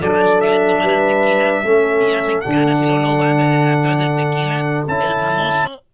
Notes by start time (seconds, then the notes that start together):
0.00 F#3 D4 A4 D5
0.40 E5
0.81 G3 B4
1.63 A3 C#4 A4
2.40 D3 D4 F#5
4.87 C#4 E4 A5